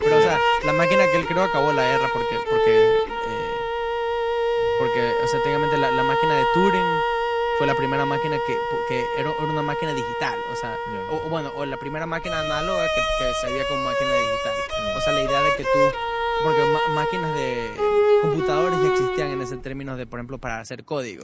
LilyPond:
\new Staff \with { instrumentName = "violin" } { \time 4/4 \tempo 4 = 98 a'8 ais'8 c''4 ais'2 | a'4 ais'2.~ | ais'1~ | ais'1~ |
ais'1 | dis''2 cis''2 | dis''4 cis''8 c''8 ais'2~ | ais'4 gis'4 fis'2 | }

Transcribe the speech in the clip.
Pero, o sea, la máquina que él creó acabó la guerra porque, porque, eh, porque, o sea, técnicamente la, la máquina de Turing fue la primera máquina que, que era, una máquina digital. O sea, Ya. o, bueno, o la primera máquina análoga que, que servía como máquina digital. Ya. O sea, la idea de que tú, porque máquinas de computadores ya existían en ese término de, por ejemplo, para hacer código.